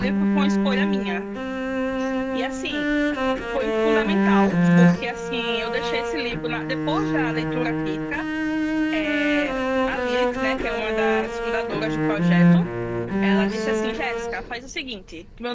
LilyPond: \new Staff \with { instrumentName = "cello" } { \time 4/4 \tempo 4 = 133 g2. c'4~ | c'2 d'4 c'8 ais8 | a4 g4 f4 ais4~ | ais2 dis2~ |
dis2 dis'2 | d'4 c'4 b4 c'8 ais8 | a4 ais4 dis4 f4 | ais,4 g4 a4 ais4 | }